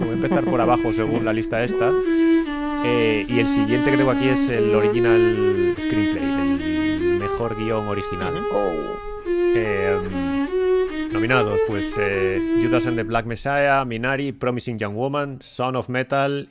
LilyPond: \new Staff \with { instrumentName = "viola" } { \time 4/4 \tempo 4 = 146 e'1 | fis'4 e'4 d'2 | cis'4 d'4 cis'4 gis4 | f'4 fis'8 f'8 dis'4 cis'4 |
dis'4 f'8 g'8 gis'2~ | gis'2~ gis'8 f'4 gis'8~ | gis'8 cis'4 fis'4 dis'8 e'8 gis'8 | a'8 dis'8 gis'8 fis'8 e'2 | }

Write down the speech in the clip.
Voy a empezar por abajo según la lista esta. Eh, y el siguiente que tengo aquí es el original screenplay, el mejor guion original. Oh. Em, nominados, pues eh, Judas and the Black Messiah, Minari, Promising Young Woman, Son of Metal